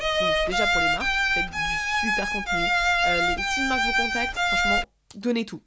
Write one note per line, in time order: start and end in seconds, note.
0.00 0.48 D#5
0.51 0.99 F5
0.99 1.47 G5
1.52 2.46 G#5
2.46 3.37 F5
3.37 4.33 G5
4.35 4.83 F5